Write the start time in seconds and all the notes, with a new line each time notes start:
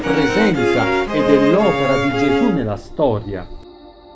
0.00 A#3 C#4 A#4 F#5
0.27 C4 D#4
0.54 C#4 F4 G#4 F5
0.79 F#4 A#4
1.05 G#3 G#4 C5 D#5
1.57 C#3 C#5 F5
2.10 C#4 G#4